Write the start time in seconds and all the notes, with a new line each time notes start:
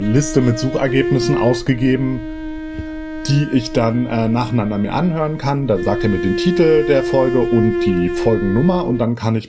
0.00 D#4
0.86 F4
1.65 D#4
5.75 F4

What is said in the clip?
Liste mit Suchergebnissen ausgegeben, die ich dann äh, nacheinander mir anhören kann. Dann sagt er mir den Titel der Folge und die Folgennummer und dann kann ich